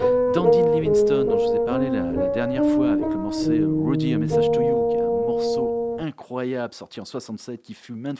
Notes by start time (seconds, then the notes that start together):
0.00 B3
0.43 A#3
0.84 G#3
1.27 A#3
1.70 C4
2.15 C#4
2.56 D4
3.01 D#4
3.42 D#3
4.30 A#3